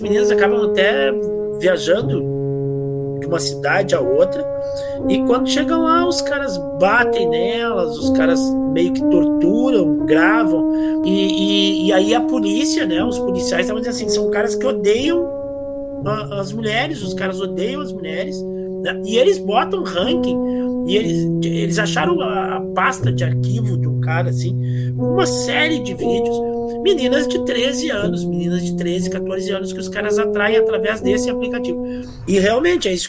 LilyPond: \new Staff \with { instrumentName = "tuba" } { \time 4/4 \tempo 4 = 60 gis2 cis2 | cis'4 c'4 cis'4 ais4 | c'4 d'4 dis'2~ | dis'4 b4 gis4 cis'4 |
cis4 fis2. | b4 e4 fis4 b,4~ | b,4 b4 ais4 b4 | f4 fis4 gis8 a8 b4 | }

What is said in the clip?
meninas acabam até viajando de uma cidade a outra, e quando chegam lá, os caras batem nelas, os caras meio que torturam, gravam. E, e, e aí a polícia, né? Os policiais estavam dizendo assim: são caras que odeiam a, as mulheres, os caras odeiam as mulheres, né? E eles botam ranking. E eles, eles acharam a, a pasta de arquivo de um cara assim, com uma série de vídeos meninas de 13 anos, meninas de 13, 14 anos que os caras atraem através desse aplicativo. E realmente é isso